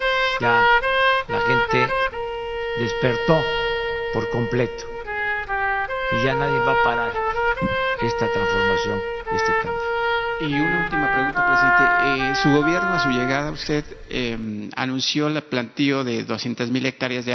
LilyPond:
\new Staff \with { instrumentName = "oboe" } { \time 4/4 \tempo 4 = 143 c''4 ais'4 c''4 ais'4 | a'8 c''8 ais'2.~ | ais'1 | gis'4 g'4 c''4 ais'4~ |
ais'4 a'8 ais'8 c''4 ais'4~ | ais'2 a'4 ais'4~ | ais'4 gis'4 g'4 f'4~ | f'4 g'4 f'2 | }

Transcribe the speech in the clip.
ya la gente despertó por completo y ya nadie va a parar esta transformación, este cambio. Y una última pregunta, presidente. Eh, su gobierno, a su llegada, usted eh, anunció el plantío de 200.000 hectáreas de